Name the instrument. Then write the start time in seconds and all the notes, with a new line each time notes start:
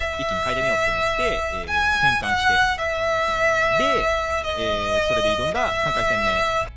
violin
0.00 E5
1.67 G#5
2.22 F#5
2.78 E5
4.43 D#5
5.54 E5